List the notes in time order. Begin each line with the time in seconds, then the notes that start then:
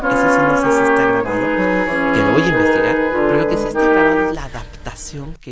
0.00 B3 C#4 F4 C#5
0.61 A#3 G4
1.23 G#3 D#4 G#4 B4
1.56 F#3
1.85 E3 C#4 C#5
2.48 D#3 D#4 B4
3.10 D3 F4
3.43 G#3
3.72 D#3 D#4 G4 A#4